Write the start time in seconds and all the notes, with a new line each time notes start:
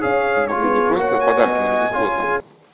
0.00 C#4 G#4 C#5 F5
0.47 F4 G#4 C#5
0.62 B3
0.95 A#3 F#4 C#5 F#5
1.20 G#5
1.43 B3 D#5
1.92 C#4 F4 C#5
2.19 G#4